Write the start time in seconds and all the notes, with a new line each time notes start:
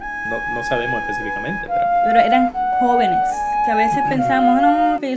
0.00 G#5
1.67 F5
2.51 F#5
3.31 G#5
4.17 F5